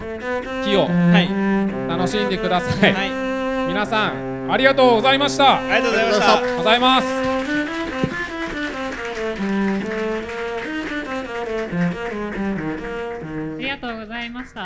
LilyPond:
\new Staff \with { instrumentName = "cello" } { \time 4/4 \tempo 4 = 141 a8 b8 c'4 f4 g4 | c4 b8 a8 b8 g8 c'4~ | c'4 c2.~ | c4 c'4 b2 |
c'4. d'8 e'8 c'8 f'8 e'8 | d'8 c'8 ais8 a8 g4 a4 | ais4 dis'8 d'8 c'8 ais8 a8 f8 | ais8 gis8 g8 dis8 ais4 dis4 | }